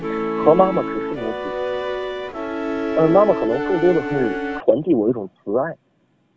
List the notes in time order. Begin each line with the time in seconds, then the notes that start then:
0.00 A3 C#4 E4 A4
1.14 B3 F#4 B4 D5
2.31 C#4 E4 A4 E5
3.47 D4 F#5
4.02 C#4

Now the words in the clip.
和妈妈只是母子，呃，妈妈可能更多的是传递我一种慈爱，